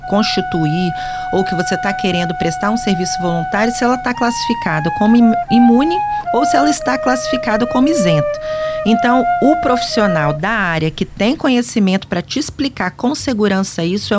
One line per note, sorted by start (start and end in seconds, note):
0.00 4.13 F#5
4.13 4.65 A#5
4.65 5.17 G#5
5.18 5.44 F5
5.47 5.70 G5
5.70 6.22 G#5
6.24 6.76 F5
6.76 7.81 D#5
7.81 8.33 D5
8.33 8.85 D#5
8.85 9.88 F5
9.88 10.41 D#5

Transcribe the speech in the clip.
constituir, ou que você está querendo prestar um serviço voluntário, se ela está classificada como imune ou se ela está classificada como isento. Então, o profissional da área que tem conhecimento para te explicar com segurança isso é